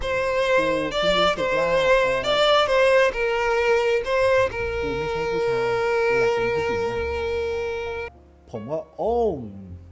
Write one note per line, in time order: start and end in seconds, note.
0.01 0.91 C5
0.91 1.36 D5
1.36 2.23 C5
2.23 2.66 D5
2.66 3.11 C5
3.12 4.02 A#4
4.04 4.49 C5
4.51 8.08 A#4